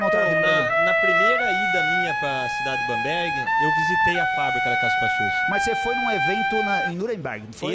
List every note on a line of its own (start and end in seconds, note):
0.00 0.69 D#5
0.69 1.38 E5
1.38 2.07 F#5
2.07 3.45 G#5
3.45 4.14 A5
4.14 5.52 F#5
5.52 6.90 G5